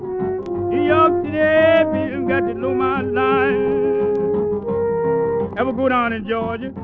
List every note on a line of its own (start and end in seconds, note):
0.00 0.42 F#4
0.45 1.26 F4
1.26 2.10 D#4
2.12 2.54 F4
2.54 2.96 F#4
2.97 4.63 G#4
4.63 5.47 A#4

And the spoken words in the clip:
New York City, even got the Loma line. Ever go down in Georgia?